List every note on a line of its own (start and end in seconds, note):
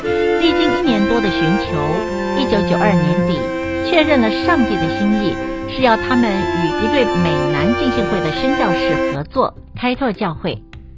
0.00 0.82 D4
0.00 0.83 F4
0.00 0.43 A4
0.00 0.83 F5
0.43 0.85 B4
0.82 1.24 C4
0.82 1.67 E4
0.82 6.68 C5
0.82 1.66 G5
1.25 1.65 A#3
1.65 2.07 A3
1.65 3.34 F4
1.65 3.34 A5
2.09 2.51 G3
2.51 3.35 F3
3.34 5.84 C4
3.34 5.84 E4
3.34 5.84 G5
5.84 8.32 F4
5.84 6.25 F4
5.84 7.49 A5
6.25 6.66 E4
6.66 7.08 D4
6.66 8.34 D5
7.09 7.50 C4
7.49 8.33 A#3
7.49 9.15 G5
8.32 9.15 C4
8.32 9.15 E4
8.32 9.15 C5